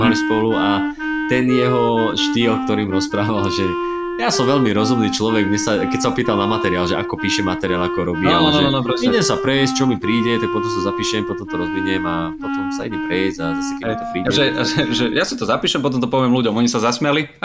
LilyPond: \new Staff \with { instrumentName = "clarinet" } { \time 4/4 \tempo 4 = 126 dis'4 d'4 dis'4 gis'4 | dis'8 d'8 c'4 d'8 dis'8 f'4~ | f'4 g'4 c'4 dis'4 | c'4 f'2 dis'4 |
f'4 dis'4. f'8 g'4 | c'4 f'2. | dis'2 cis'4 dis'4 | cis'4 ais4 dis'2 | }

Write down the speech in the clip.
mali spolu a ten jeho štýl, ktorým rozprával, že ja som veľmi rozumný človek, mne sa, keď sa pýtal na materiál, že ako píše materiál, ako robí, No, ale no, že no, no, idem sa prejsť, čo mi príde, tak potom to zapíšem, potom to rozviniem a potom sa idem prejsť a zase keď mi to príde. Že, že, že ja si to zapíšem, potom to poviem ľuďom, oni sa zasmiali a